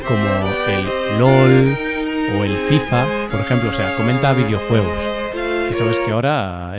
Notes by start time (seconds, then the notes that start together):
0.00 C4 G4 C5 E5
0.40 B3 D5 G5
0.83 C4 C5 D#5
1.22 D4 F4 A#4 F5
1.64 D#4 G5
2.06 A#5
2.44 C4 G#4 G#5
2.86 G#3 G#4 C5
3.29 C#4 C#5 F5
4.10 C#3
4.49 G#3 C5 D#5
5.32 A3 F4 F5
5.72 A#3 A#4 C#5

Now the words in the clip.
como el LOL o el FIFA, por ejemplo, o sea, comenta videojuegos. que sabes que ahora